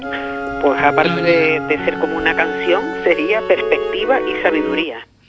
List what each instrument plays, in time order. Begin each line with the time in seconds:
0.00 tuba C#4, clarinet C#4 F5, violin G#4
0.88 tuba C#3
1.76 tuba F#3, violin A4, clarinet F#5
3.08 clarinet F#4 C#5
3.53 tuba A3, violin G#4
3.98 clarinet D#4 B4, violin F#4
4.42 tuba G#3, violin D#4, clarinet F#4
4.64 tuba F#3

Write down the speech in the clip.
Pues aparte de, de ser como una canción, sería perspectiva y sabiduría.